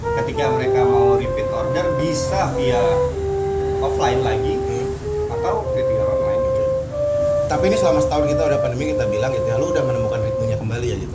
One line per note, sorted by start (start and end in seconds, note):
0.02 0.33 A#4
0.34 0.62 A4
0.62 1.22 G4
1.22 2.47 C5
2.51 3.12 B4
3.12 4.99 G4
5.00 5.30 G#4
5.30 5.61 A#4
5.63 6.88 C5
6.91 7.51 D5
7.51 8.11 C5
8.11 8.74 D5
8.76 10.64 C5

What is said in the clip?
ketika mereka mau repeat order bisa via offline lagi Hmm. atau via online. Oke. Tapi ini selama setahun kita udah pandemi kita bilang gitu ya, lu udah menemukan ritmenya kembali ya gitu.